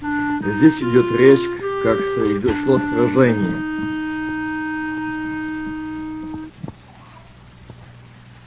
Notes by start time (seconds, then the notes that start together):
0.01 D4
0.41 D#4
0.80 F4
1.59 G4
2.44 D4
3.23 D#4